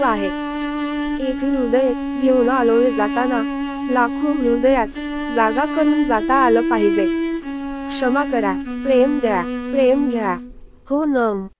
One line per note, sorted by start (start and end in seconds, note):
0.00 1.20 D4
1.20 4.91 C#4
4.95 6.18 D4
6.18 7.41 E4
7.42 8.65 C#4
8.65 10.50 B3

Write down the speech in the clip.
आहे. एक हृदय घेऊन आलोय जाताना लाखो हृदयात जागा करून जाता आलं पाहिजे. क्षमा करा प्रेम द्या प्रेम घ्या. हो नम